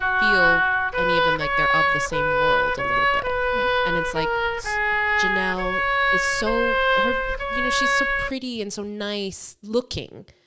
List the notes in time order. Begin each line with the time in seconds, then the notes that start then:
0.00 F#4
0.92 B4
1.39 C#5
2.11 B4
2.77 C#5
3.23 B4
4.14 A#4
4.64 G#4
5.57 C#5
6.45 C5
7.38 C#5